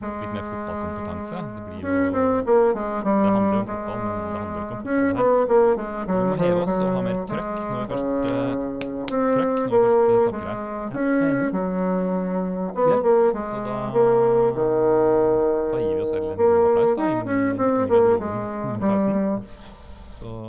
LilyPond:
\new Staff \with { instrumentName = "bassoon" } { \time 4/4 \tempo 4 = 99 gis2. cis'8 c'8 | ais8 gis8 g4 gis2 | cis'8 b8 ais8 gis8 fis8 f8 fis4 | gis4 cis2 c'4 |
ais4 gis4 cis'4 fis4~ | fis4 b8 ais8 gis4 ais4 | dis2. ais4 | dis'8 cis'8 c'8 ais8 gis4 g4 | }